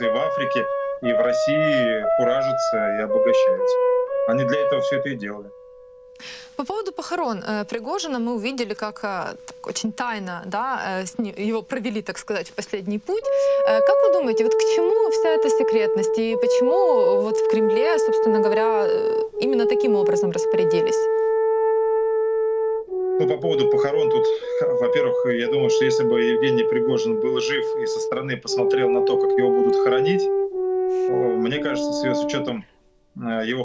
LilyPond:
\new Staff \with { instrumentName = "horn" } { \time 4/4 \tempo 4 = 59 cis''4 dis''4 e''4 c''8 b'8 | cis''4 b'2.~ | b'1~ | b'4 cis''4 a'2 |
b'4 a'2 gis'4 | a'2~ a'8 fis'8 gis'8 a'8 | b'4 a'2. | g'2 fis'4 d'4 | }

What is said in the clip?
и в Африке, и в России куражатся и обогащаются. Они для этого все это и делали. По поводу похорон э, Пригожина мы увидели, как э, так, очень тайно да, э, его провели, так сказать, в последний путь. Как вы думаете, вот к чему вся эта секретность и почему вот в Кремле, собственно говоря, именно таким образом распорядились? Ну, по поводу похорон тут, во-первых, я думаю, что если бы Евгений Пригожин был жив и со стороны посмотрел на то, как его будут хоронить, мне кажется, с учетом Э, его